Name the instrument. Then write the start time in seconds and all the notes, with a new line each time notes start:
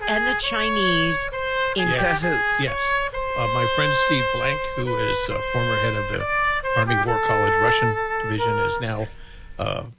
oboe
0.00 G#4
0.42 C#5
1.32 C5
1.77 G#4
1.97 G4
2.21 G#4
2.66 C#5
3.12 C5
4.85 B4
5.29 C5
6.18 D5
6.63 C5
6.86 G4
7.06 A4
8.38 A#4